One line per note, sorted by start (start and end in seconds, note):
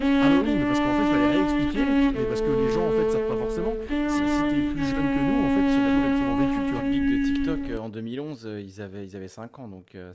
0.00 0.43 C#4
0.45 1.74 D4
1.75 2.14 C#4
2.14 3.87 A3
3.89 4.76 D4
4.76 7.77 C#4